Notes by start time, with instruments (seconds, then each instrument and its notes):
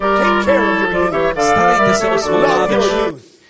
0.00 bassoon G3, clarinet G4, oboe A#4, flute D5
0.21 clarinet F4
0.43 clarinet E4, oboe A4, flute C#5
0.90 bassoon F3, clarinet F4, flute D5
1.10 bassoon E3, clarinet G4, oboe C#5, flute E5
1.34 bassoon D3, clarinet A4, oboe D5, flute F5
1.56 bassoon F3
1.77 bassoon G3, clarinet A#4, flute E5
1.99 bassoon A3, clarinet A4, oboe C#5
2.11 clarinet G4
2.19 bassoon D3, clarinet F#4, oboe A4, flute D5
2.66 bassoon G3, clarinet G4, oboe B4
2.87 bassoon A3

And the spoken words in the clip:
Take care of your youth. Starejte se o svou Love mládež. Your youth.